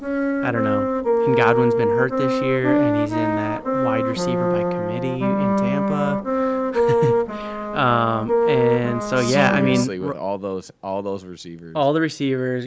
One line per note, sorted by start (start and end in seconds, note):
0.00 0.52 C#4
0.54 1.03 C4
1.03 2.07 A#3
2.09 2.61 C4
2.62 3.08 D4
3.08 3.60 D#4
3.64 4.15 C4
4.15 5.18 F3
5.19 6.23 G3
6.23 6.73 C4
6.73 7.25 A#3
7.27 8.26 G#3
8.26 8.78 A#3
8.83 9.32 G#3
9.32 9.84 G3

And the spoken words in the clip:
I don't know. And Godwin's been hurt this year, and he's in that wide receiver by committee in Tampa. um, and so yeah, I mean, with all those all those receivers, all the receivers,